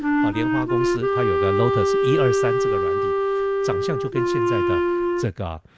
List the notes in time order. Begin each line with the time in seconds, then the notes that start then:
0.00 D4
0.31 D#4
0.65 F4
0.99 G4
4.12 F4